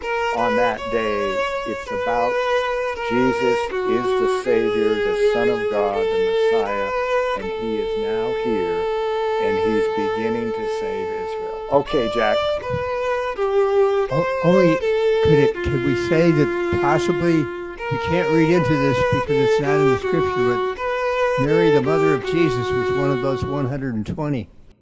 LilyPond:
\new Staff \with { instrumentName = "violin" } { \time 4/4 \tempo 4 = 81 ais'8 b'8 cis''4. b'4. | ais'4 fis'4 gis'2 | a'4 b'4 a'2~ | a'1 |
d''4 b'4 g'4 c''4 | a'4 f'2. | ais'4 b'4 a'8 g'8 fis'4 | b'4 a'8 g'8 fis'2 | }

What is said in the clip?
on that day, it's about Jesus is the Savior, the Son of God, the Messiah, and He is now here, and He's beginning to save Israel. Okay, Jack. Only could it could we say that possibly we can't read into this because it's not in the scripture, but Mary, the mother of Jesus, was one of those 120.